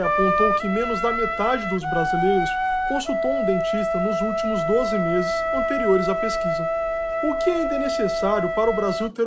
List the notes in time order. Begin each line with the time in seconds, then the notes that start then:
0.02 D5
0.59 E5
1.81 F#5
3.04 E5